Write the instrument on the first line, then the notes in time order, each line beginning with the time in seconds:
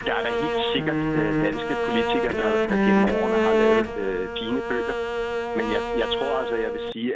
cello
0.01 A#3
0.78 D#3
1.52 A#3
2.32 A3
2.68 G3
3.10 A3
3.85 A#3